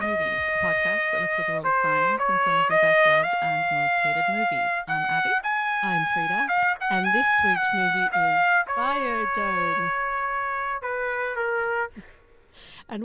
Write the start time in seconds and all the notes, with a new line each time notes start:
0.00 D#5
1.63 C5
2.18 C#5
2.70 D#5
3.23 F5
4.87 F#5
5.43 G#5
6.48 F5
6.80 F#5
7.04 G#5
7.56 F#5
8.12 F5
8.67 C#5
10.82 B4
11.36 A#4